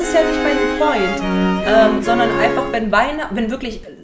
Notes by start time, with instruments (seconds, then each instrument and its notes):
0.00 cello C4, viola D#4, violin G#4 F#5
0.79 viola C#4, cello C#4, violin F5
1.19 cello F#3, violin A#4 D#5
1.62 cello G#3, viola C4, violin G#4
1.81 violin F#4
2.03 cello C#3, viola G#3, violin F4 C#5